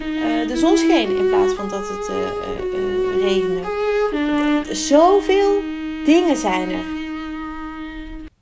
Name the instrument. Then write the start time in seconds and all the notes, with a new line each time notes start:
viola
0.00 D#4
0.53 E4
1.04 F#4
1.56 G#4
2.58 F#4
3.63 G#4
4.12 D4
4.64 D#4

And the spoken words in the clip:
Uh, de zon scheen in plaats van dat het uh, uh, regende. zoveel dingen zijn er.